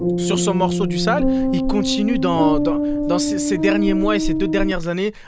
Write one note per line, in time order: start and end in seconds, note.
0.00 1.18 F3
1.18 2.35 C4
2.36 3.53 D4
3.53 4.71 D#4